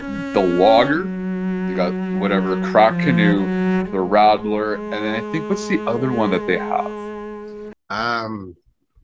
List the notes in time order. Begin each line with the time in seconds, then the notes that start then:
0.00 C#4
0.94 F#3
2.89 F3
3.37 F#3
3.85 G#3